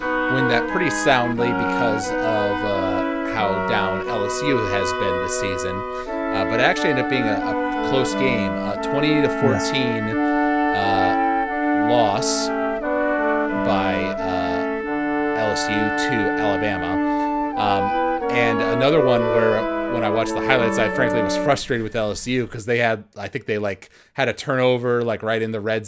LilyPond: <<
  \new Staff \with { instrumentName = "flute" } { \time 4/4 \tempo 4 = 89 b'2 fis''2 | e''2 dis''2~ | dis''4 e''4 fis''2 | e''2. fis''4 |
g''4 fis''4 e''4 d''4 | e''2 fis''2~ | fis''4 a''4 g''4 fis''8 e''8 | d''4 e''8 d''8 cis''4 d''4 | }
  \new Staff \with { instrumentName = "oboe" } { \time 4/4 fis'4 gis'4 ais'4 b'4~ | b'4 ais'4 b'2~ | b'4 a'2 b'4~ | b'4 a'2.~ |
a'2~ a'8 g'8 fis'4 | b'4 a'2.~ | a'2 b'4 cis''4 | b'2 a'2 | }
  \new Staff \with { instrumentName = "clarinet" } { \time 4/4 dis'4.~ dis'16 e'16 cis'4 dis'4 | e'4 fis'2.~ | fis'4 e'4 d'2~ | d'4 cis'2 d'4 |
e'4 d'4 cis'4 d'4~ | d'4 cis'4 d'2~ | d'2~ d'8 e'8 cis'4 | fis'4 e'2 d'4 | }
  \new Staff \with { instrumentName = "bassoon" } { \time 4/4 b8 ais8 gis4 fis4 b4 | cis'4 fis4 b2~ | b4 cis'4 d'8 cis'8 b8 a8 | g4 a2 d'4 |
cis'4 d'4 a4 b8 a8 | g4 a4 d2~ | d4 d'4 b4 ais4 | b8 a8 gis4 a8 g8 fis4 | }
>>